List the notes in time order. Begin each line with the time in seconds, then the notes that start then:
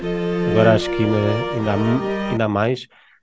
0.00 F3 F4 A4 D#5
0.81 A#3 A#4 D5
1.58 G4 D#5
1.65 A3
1.98 G3